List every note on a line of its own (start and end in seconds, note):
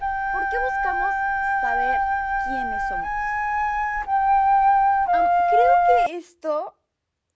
0.00 3.01 G5
3.01 4.03 G#5
4.05 5.07 G5
5.07 6.06 F5